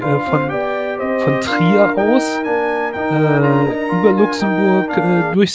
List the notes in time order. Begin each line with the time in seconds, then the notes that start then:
0.00 D4 F4 B4 F5
0.25 C4 C5
0.48 B3 G4 D5 G5
0.97 C4 C5 D#5
1.46 D4 F4 A#4 F5
1.96 D#4 G5
2.43 A#3 D4 G#5
2.92 D#4 G5
3.42 D4 F4 A#5
3.68 D#4
3.88 F4
4.16 G#5
4.39 D#4 G5
4.86 A#3 D4 F5
5.12 G#4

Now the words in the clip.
äh, von, von Trier aus äh, über Luxemburg, äh, durch